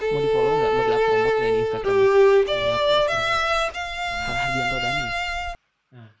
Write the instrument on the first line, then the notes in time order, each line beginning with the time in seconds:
violin
0.00 A4
1.83 G4
2.47 D5
3.08 E5
3.73 F5